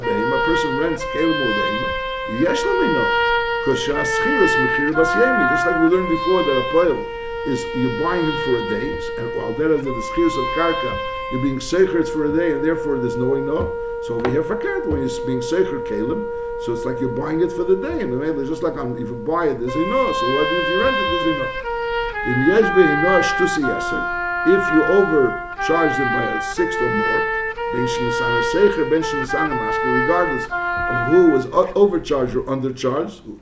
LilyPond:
\new Staff \with { instrumentName = "oboe" } { \time 4/4 \tempo 4 = 61 ais'4 c''4. ais'4. | a'4 f'4 c''4 ais'4~ | ais'2 c''2 | ais'1~ |
ais'1 | c''2 ais'8 gis'8 g'4 | f'2 g'4 a'4 | ais'4. a'16 g'16 a'4 f'4 | }